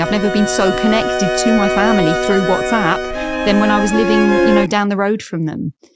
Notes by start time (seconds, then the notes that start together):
0.00 B3 F#4 D#5 F#5
3.13 C4 D#4 G#5
3.88 C#4 F4 C#5
4.28 C5